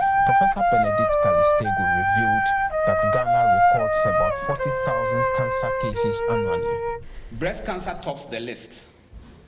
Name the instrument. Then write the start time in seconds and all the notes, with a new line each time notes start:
flute
0.00 G5
0.58 F5
0.84 D#5
1.08 D5
1.63 G5
2.70 D#5
3.24 F5
3.78 D#5
4.30 C#5
4.58 C5
5.94 A#4